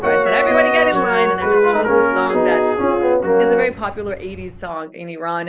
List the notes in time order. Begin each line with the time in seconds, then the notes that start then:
0.00 A#3 F#4 C#5 F#5
0.25 E5
0.46 B3 D#5
0.72 B4
0.92 F#3 A#4 C#5
1.40 G#3 G#4 B4
1.63 F4
1.73 D#4
1.84 A#3 C#4 A#4
2.09 F#4
2.28 B3 D#4 G#4
2.77 C#4 F4
3.01 B3
3.22 F#3 A#3 C#4 F#4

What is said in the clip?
So I said, everybody get in line. And I just chose this song that is a very popular 80s song in Iran.